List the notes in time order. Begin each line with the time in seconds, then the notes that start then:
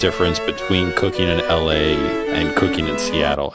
0.00 A3 A4 C#5 E5
0.55 A#3 F#4 F#5
1.12 B3 B4 D5
1.68 C#4 E4 A4 E5
2.25 D4 F#5
2.51 C#4
2.78 G#3 B3 B4 E5
3.10 D5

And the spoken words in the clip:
difference between cooking in la and cooking in seattle